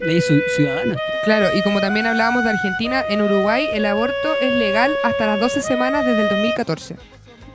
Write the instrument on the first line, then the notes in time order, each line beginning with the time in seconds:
clarinet
0.00 B4
0.95 D#5
1.87 F#5
2.83 D#5
3.77 C#5
5.63 D#5